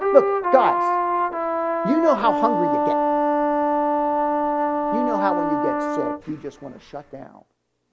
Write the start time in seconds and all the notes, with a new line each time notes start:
0.00 G4
0.43 F4
1.31 E4
2.21 D4